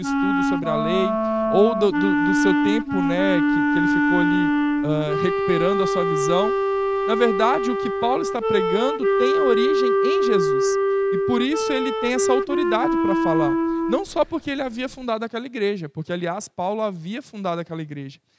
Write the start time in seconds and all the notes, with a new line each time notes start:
0.00 C#4
0.62 A3
1.89 D4
2.84 C#4
3.14 D4
5.05 G4
8.39 A4
8.99 G4
11.49 A4
12.13 G4
12.47 F4
12.77 E4